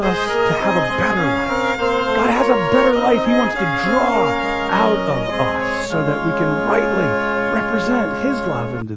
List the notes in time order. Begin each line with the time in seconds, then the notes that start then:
0.00 G#3 G#4 C5 D#5
0.27 A#3 A#4
0.59 C4 D#4 G#4
0.88 G#3 C4
1.15 C#4 F5
1.47 C4 A#4
1.77 A#3 C4 C5
2.05 A3
2.33 A#3 F4 A#4 C#5
2.93 C4 D#4 D#5
3.23 G#4
3.53 C#4 F5
3.83 C4
4.11 A#3 A#4
4.41 G#3
4.71 F#3 D#5
5.29 G#3 C4 G#4
5.59 C#5
5.87 C#3 G#3 F4